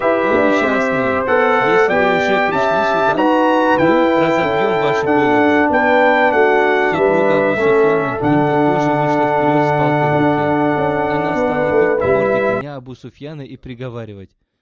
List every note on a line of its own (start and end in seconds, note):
0.00 0.33 E4
0.00 1.26 G4
0.00 0.61 B4
0.00 1.25 E5
0.35 0.62 D4
0.61 1.25 C4
0.61 1.87 C5
1.26 1.59 B3
1.26 1.90 A4
1.26 1.89 F#5
1.59 1.90 A3
1.87 2.52 B3
1.87 3.17 G4
1.87 2.50 D5
1.87 2.51 G5
2.51 3.14 C#4
2.51 3.17 E5
2.51 3.14 A5
3.14 3.77 D#4
3.14 3.80 F#4
3.14 4.41 B4
3.14 3.77 A#5
3.77 4.42 E4
3.77 5.04 E4
3.77 5.04 G5
4.41 5.05 C#4
4.41 5.68 A4
5.04 7.57 D4
5.04 5.68 D4
5.04 5.68 F#5
5.70 6.31 B3
5.70 6.33 B4
5.70 6.32 G5
6.31 6.95 A3
6.31 6.96 F#4
6.31 6.94 F#5
6.94 7.55 G3
6.94 7.56 B4
6.94 8.20 E5
7.55 8.18 A3
7.55 8.19 C#4
7.55 11.35 A4
8.19 10.11 D3
8.19 11.98 D4
8.19 12.00 F#5
10.12 10.75 D4
10.76 11.34 C#4
11.34 11.65 B3
11.34 12.61 B4
11.70 12.02 A3
11.99 12.61 G3
11.99 12.61 E4
11.99 12.61 E5